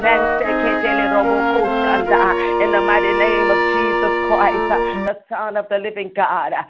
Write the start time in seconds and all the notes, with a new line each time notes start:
0.00 D#3 A#3 F#4 D#5
0.43 C4 D#4 G#4
0.82 C#4 F5
1.22 A#3 A#4
1.63 A3 C4 C5
2.03 A#3 F4 A#4
2.26 C#5 A#5
2.45 D5
4.49 A3
4.71 A#3
4.92 G3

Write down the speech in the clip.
the mighty name of Jesus Christ, the Son of the living God.